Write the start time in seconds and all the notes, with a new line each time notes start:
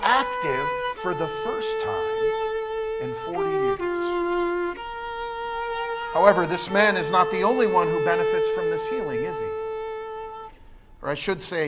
0.00 B4
0.96 A4
3.35 G4
3.79 F4
4.75 A#4
6.68 A4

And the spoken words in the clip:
active for the first time in 40 years. However, this man is not the only one who benefits from this healing, is he? Or I should say,